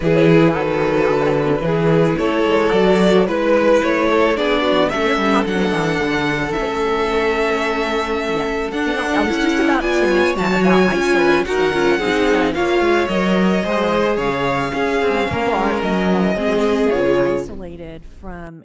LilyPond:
<<
  \new Staff \with { instrumentName = "violin" } { \time 4/4 \tempo 4 = 110 b'1 | cis''4 d''4 b'4 cis''4 | d''4 e''4 fis''2 | e''1 |
fis''2 gis''4 a''8 gis''8~ | gis''4 fis''2 f''4 | dis''2 f''2~ | f''4 dis''2 cis''4 | }
  \new Staff \with { instrumentName = "violin" } { \time 4/4 gis'4 a'2 gis'4 | a'2 b'4. a'8 | gis'8 fis'8 a'2.~ | a'1~ |
a'2 d''8 cis''4.~ | cis''8 b'8 ais'4 gis'4 cis''4~ | cis''4 c''4 cis''4 gis'4 | ais'2 gis'2 | }
  \new Staff \with { instrumentName = "viola" } { \time 4/4 e'4 fis'2 e'4~ | e'4 fis'4 e'2 | d'4 cis'4 d'2 | cis'1 |
d'4 e'4 f'4 fis'4 | f'4 fis'8 f'8 dis'4 f'4 | ais'4 gis'2 cis'4~ | cis'2 c'4 f'4 | }
  \new Staff \with { instrumentName = "cello" } { \time 4/4 e4 dis4 d4 e4 | a8 gis8 fis4 gis4 a4 | b4 a8 g8 fis8 e8 d4 | a1 |
d'4 cis'4 b4 fis4 | cis'4 dis'8 cis'8 c'4 ais8 gis8 | fis4 gis4 cis4 cis'8 c'8 | ais8 gis8 fis4 gis4 cis4 | }
>>